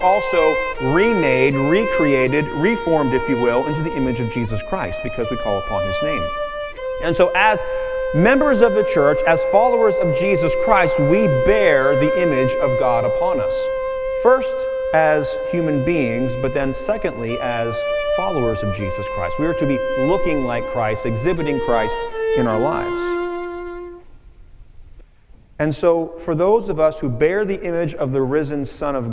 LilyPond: \new Staff \with { instrumentName = "violin" } { \time 4/4 \tempo 4 = 80 c''4 ais'4 c''4 ais'4~ | ais'2 dis''4 d''4~ | d''4 c''2.~ | c''1~ |
c''1~ | c''2. d''4~ | d''4 c''2.~ | c''8 ais'4 a'8 f'2 | }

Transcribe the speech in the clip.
also remade, recreated, reformed, if you will, into the image of Jesus Christ because we call upon his name. And so, as members of the church, as followers of Jesus Christ, we bear the image of God upon us. First, as human beings, but then, secondly, as followers of Jesus Christ. We are to be looking like Christ, exhibiting Christ in our lives. And so, for those of us who bear the image of the risen Son of